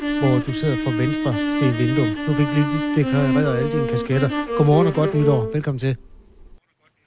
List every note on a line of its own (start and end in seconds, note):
0.00 0.43 D4
0.48 1.32 D#4
1.32 1.72 D4
1.72 2.14 D#4
2.15 3.00 D4
3.01 3.43 C4
3.43 4.07 A#3
4.10 4.29 C4
4.29 4.46 D4
4.46 4.68 A#3
4.71 4.93 G3
4.94 5.01 C4
5.01 5.12 G3
5.12 5.54 A3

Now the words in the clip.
hvor du sidder for Venstre, Sten Vindum. Nu fik vi lige deklareret alle dine kasketter. Godmorgen og godt nytår. Velkommen til.